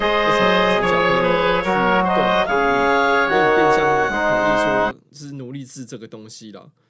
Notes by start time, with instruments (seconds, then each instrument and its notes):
0.00 bassoon G#3, trombone G#4, oboe C5, clarinet D#5
0.38 bassoon F#3
0.81 bassoon F3, oboe C#5, clarinet C#5
1.22 oboe B4
1.64 bassoon F#3, trombone F#4, oboe A#4
2.04 oboe C5, clarinet D#5
2.46 bassoon C#3, trombone G#4, oboe C#5, clarinet F5
3.28 bassoon D#3, trombone F#4, clarinet F#5
4.09 bassoon G#3, trombone D#4, oboe C5